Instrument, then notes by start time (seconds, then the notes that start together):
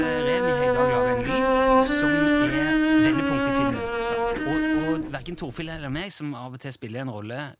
cello
0.00 B3
1.27 C4
1.86 D4
2.49 D#4
3.12 C#4
3.73 A#3
4.37 D#4